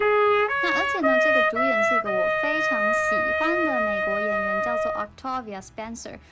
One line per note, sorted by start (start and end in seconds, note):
0.00 0.48 G#4
0.48 0.99 C#5
1.02 1.53 D#5
1.55 2.05 E5
2.05 5.10 D#5